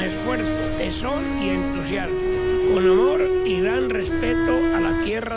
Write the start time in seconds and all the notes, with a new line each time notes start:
0.00 D#4
1.06 C#4
2.05 F#4
4.08 E4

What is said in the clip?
esfuerzo, tesón y entusiasmo, con amor y gran respeto a la tierra